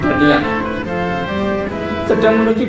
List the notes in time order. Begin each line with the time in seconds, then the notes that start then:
0.00 C4 G4 E5
0.19 B3 D4 D5
0.41 A3 E4 A4 C5
0.64 B4
0.83 F3 A4 C5 F5
1.24 G3 G4 D5
1.67 G#3 E4 B4 E5
2.08 A3 A4 C5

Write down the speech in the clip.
dan niat. Sedang menuju